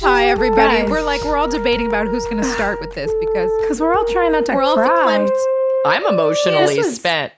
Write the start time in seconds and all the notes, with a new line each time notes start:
0.01 G4
0.36 A4
0.72 A#4
3.02 A4
3.78 A#4
4.51 C5
6.00 D5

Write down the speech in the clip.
Hi, everybody. Guys. We're like, we're all debating about who's going to start with this because Because we're all trying not to we're all cry. verklempt. I'm emotionally Yeah, was- spent.